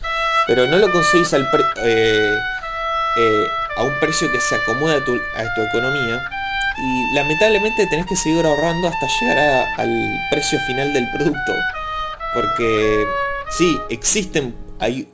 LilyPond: \new Staff \with { instrumentName = "oboe" } { \time 4/4 \tempo 4 = 138 e''4 fis''4 d''4 e''4 | fis''2 e''2~ | e''8 d''2.~ d''8~ | d''8 f''2 g''4 a''8~ |
a''2~ a''8 ais''4.~ | ais''8 a''2 g''4.~ | g''2 fis''4 dis''4 | e''4 dis''8 cis''4. dis''4 | }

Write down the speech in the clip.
pero no lo conseguís al eh, eh, a un precio que se acomode a tu, a tu, economía, y lamentablemente tenés que seguir ahorrando hasta llegar al precio final del producto, porque sí, existen, hay